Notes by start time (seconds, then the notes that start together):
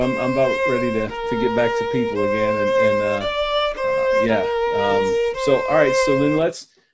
0.00 C5
1.09 A#4
2.15 C5
3.20 D5
3.76 C5
4.28 A#4
5.34 C5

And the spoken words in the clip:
I'm I'm about ready to to get back to people again, and and uh, uh, yeah. Um, so, all right. So then let's